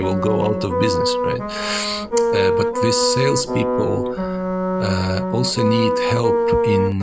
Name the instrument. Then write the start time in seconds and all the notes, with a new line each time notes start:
bassoon
0.00 F#3
0.68 B3
1.38 G#3
2.10 A#3
2.72 B3
3.45 B2
4.16 F#3
5.54 B3
6.22 A#3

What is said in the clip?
will go out of business, right? Uh, but these salespeople uh, also need help in